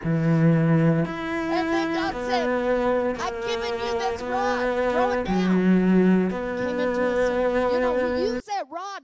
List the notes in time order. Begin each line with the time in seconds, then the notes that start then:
0.03 E3
1.05 E4
2.11 B3
3.15 A#3
4.19 B3
5.27 F#3
6.30 B3